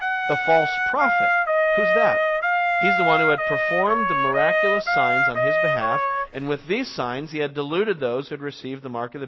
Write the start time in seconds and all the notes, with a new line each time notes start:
0.00 F#5
0.98 F5
1.46 D#5
2.41 F5
3.37 D#5
3.87 C#5
4.33 D#5
4.86 F5
5.34 D#5
5.80 C#5